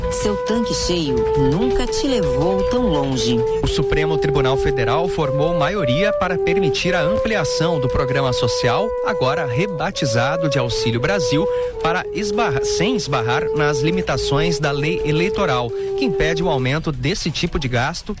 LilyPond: \new Staff \with { instrumentName = "horn" } { \time 4/4 \tempo 4 = 115 b'2 a'4 g'8 a'8 | b'2 a'4 g'4~ | g'2 c''4 d''4 | g'4 c''4 b'2~ |
b'2. cis''4~ | cis''8 a'8 b'4. a'8 gis'4~ | gis'4 a'2 gis'4 | a'2 g'2 | }